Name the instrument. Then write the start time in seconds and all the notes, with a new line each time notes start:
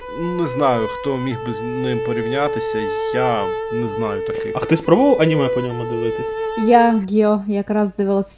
violin
0.00 B4
1.30 A4
4.84 B4
5.68 A4